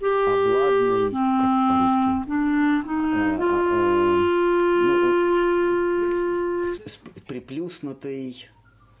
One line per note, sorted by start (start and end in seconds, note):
0.00 1.11 G4
1.11 2.24 C4
2.26 2.83 D4
2.84 3.38 D#4
3.38 6.77 F4